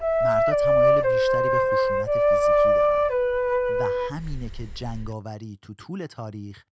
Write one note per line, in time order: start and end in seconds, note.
0.00 0.51 E5
0.51 1.03 D5
1.03 2.05 C5
2.05 3.09 D5
3.09 4.13 B4